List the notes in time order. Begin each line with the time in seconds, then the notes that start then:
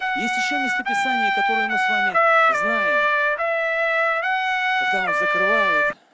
0.00 F#5
0.85 G5
1.69 F#5
2.13 E5
2.52 D5
3.38 E5
4.22 F#5
5.07 D5